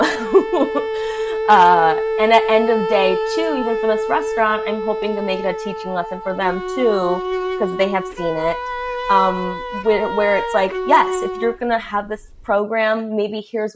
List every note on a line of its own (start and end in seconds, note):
0.00 6.41 A4
6.41 8.12 F#4
8.16 9.84 B4
9.84 10.69 A#4
10.71 11.56 F#4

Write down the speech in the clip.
Um, uh, and at end of day two, even for this restaurant, I'm hoping to make it a teaching lesson for them too, because they have seen it. Um, where, where it's like, yes, if you're going to have this program, maybe here's